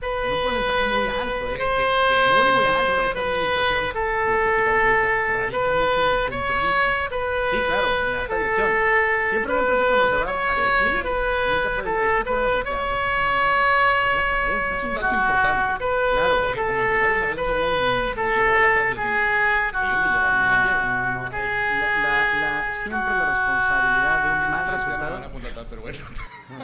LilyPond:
\new Staff \with { instrumentName = "oboe" } { \time 4/4 \tempo 4 = 76 b'2 c''2 | b'4 a'2 b'4 | cis''4 b'4. a'4. | b'4 cis''4 b'4 a'8 b'8 |
cis''2. fis'4 | b'4 a'4 b'4 a'4 | gis'4 fis'2 gis'4~ | gis'4 fis'2. | }